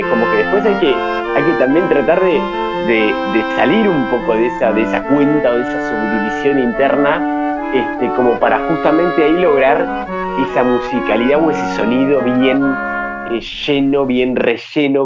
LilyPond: <<
  \new Staff \with { instrumentName = "flute" } { \time 4/4 \tempo 4 = 143 c''4 f''2 g''4~ | g''4 a''2 g''4~ | g''2 a''4 e''4~ | e''4 fis''2. |
e''4 fis''4 gis''4 fis''4 | f''2. fis''4 | ais''4 gis''2 fis''4 | dis''2 cis''2 | }
  \new Staff \with { instrumentName = "oboe" } { \time 4/4 a'4. ais'8 c''4 d''4 | c''1~ | c''2. b'4 | a'1~ |
a'2 gis'4 a'8 b'8 | cis''2.~ cis''8 b'8 | cis''8 ais'8 dis''4 cis''8 b'8 ais'4~ | ais'4 gis'8 fis'8 f'2 | }
  \new Staff \with { instrumentName = "clarinet" } { \time 4/4 f'4 c'4 f'2 | e'4 f'2 e'4~ | e'2. d'4 | cis'4 d'2. |
a4 d'4 e'4 fis'4 | gis'2. cis'4 | fis'2 f'4 cis'4~ | cis'4 c'4 gis2 | }
  \new Staff \with { instrumentName = "bassoon" } { \time 4/4 f4. g8 a4 ais4 | c'4 f8 g8 a8 f8 c'4~ | c'2 f4 g4 | a4 d2. |
cis'4 d'2. | cis'2~ cis'8 b8 ais8 gis8 | fis4 b4 cis'4 fis4~ | fis4 gis4 cis2 | }
>>